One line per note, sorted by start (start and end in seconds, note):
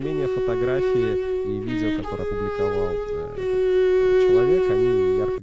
0.02 1.67 F#4
1.67 2.00 D#4
2.03 3.36 G#4
3.36 5.38 F#4